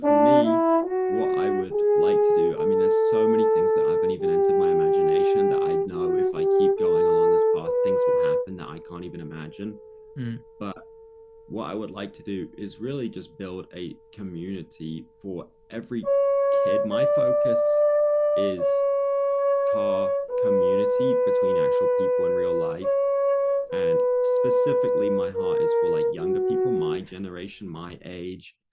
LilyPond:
\new Staff \with { instrumentName = "horn" } { \time 4/4 \tempo 4 = 71 d'8 e'8 fis'4 gis'4 a'4~ | a'4 g'2 fis'8 g'8 | a'4 b'4 a'2~ | a'1~ |
a'2. cis''4 | d''2 cis''2 | b'2. cis''4 | b'2 ais'4 fis'4 | }